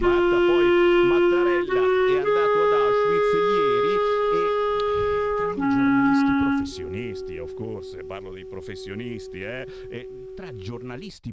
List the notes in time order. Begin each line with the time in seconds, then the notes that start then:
0.01 F4
1.67 F#4
2.22 G#4
5.57 C#4
6.67 F#4